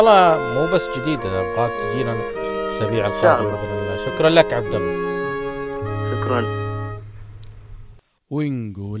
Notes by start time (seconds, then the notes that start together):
0.00 A3 F4 C5 F5
1.18 A#3 A#4 C#5
1.74 G#3
2.33 G3 D#4 D#5
2.93 C#5
3.47 G#3 G#4 C5
4.06 F#3
4.63 F3 C#4 C#5
5.23 C#3
5.80 G#2 D#5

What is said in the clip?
الله مو بس جديد أبغاك تجينا الأسابيع القادمة الله. بإذن الله. شكرا لك عبد الله. شكرا. ونقول